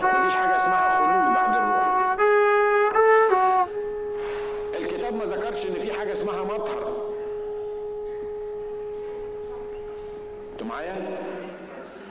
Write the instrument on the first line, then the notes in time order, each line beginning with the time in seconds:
trombone
0.01 F#4
2.18 G#4
2.94 A4
3.29 F#4
3.66 G#4